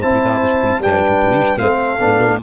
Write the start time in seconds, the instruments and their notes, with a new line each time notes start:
0.00 tuba C4, trombone E4, horn C5, trumpet A5
0.79 tuba G3, trombone D4, horn B4, trumpet G5
1.58 tuba A3, trombone C4, horn A4, trumpet F5
1.99 tuba B3, trombone D4